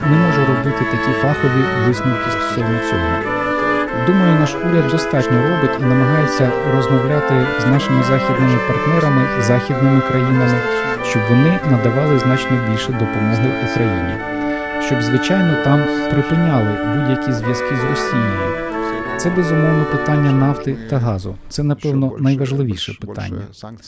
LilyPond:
<<
  \new Staff \with { instrumentName = "oboe" } { \time 4/4 \tempo 4 = 93 a'4 cis''4 dis''4 e''4 | c''4 d''4 c''4 b'4 | c''4 d''4 e''4 f''4 | e''4 d''2 e''4 |
f''4 g''4 e''2 | g''2 fis''2~ | fis''2. d''4~ | d''4 cis''4 d''2 | }
  \new Staff \with { instrumentName = "trumpet" } { \time 4/4 e'4 a'2 b'4 | a'4. gis'8 a'4 gis'4 | a'4 g'2 a'8 b'8 | c''2 b'4 c''4~ |
c''4 d''4 c''2 | a'1~ | a'2. b'4~ | b'4 a'2. | }
  \new Staff \with { instrumentName = "cello" } { \time 4/4 cis'4 e'4 fis'4 e'4~ | e'4 d'4 e'2~ | e'4 d'4 c'4. d'8 | e'8 c'8 a'4 g'2 |
a'4 g'2. | e'2 d'2~ | d'2. fis'4 | e'4. fis'16 g'16 fis'2 | }
  \new Staff \with { instrumentName = "bassoon" } { \time 4/4 a,4 a4 gis8 fis8 gis4 | a4 b4 c'8 d'8 e'4 | a4 b4 ais4 a4 | g4 fis4 g4 c'4 |
b8 a8 b4 c'2 | cis'2 d'2 | d2 d'4 b8 a8 | g8 e8 a8 a,8 d2 | }
>>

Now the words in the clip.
не Я можу робити такі фахові не- не висновки буду стосовно рассуждать цього. на неё. Это- Думаю, наш А, уряд конечно, достатньо що-то робить на- і на намагається кінця- розмовляти з нашими Ну, думаю, західними наше партнерами, правительство теж, західними воно країнами, достатньо, щоб как вони бы, надавали делает, значно і- більше і допомоги старається, Україні. е, щоб, звичайно, там припиняли будь-які зв'язки з Росією. це безумовно питання нафти та газу. Це напевно найважливіше питання.